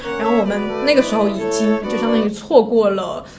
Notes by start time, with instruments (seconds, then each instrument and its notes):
0.00 bassoon A#3, horn C#4, violin C#5 F#5
0.23 violin E5
0.44 bassoon B3, horn F#4, violin B4 D5
0.67 bassoon A3
0.91 bassoon G#3, horn E4
1.37 bassoon A3, violin A4 C#5
1.80 bassoon B3, horn D4, violin F#4 D5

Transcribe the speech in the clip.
然后我们那个时候已经就相当于错过了